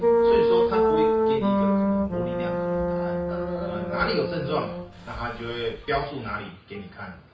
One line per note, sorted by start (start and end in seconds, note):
0.00 0.69 A#3
0.69 1.39 A3
1.39 2.08 G3
2.08 4.87 F3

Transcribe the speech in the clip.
所以说它不会给你一个可能模棱两可的答案。嗯哪里有症状，那它就会标注哪里给你看，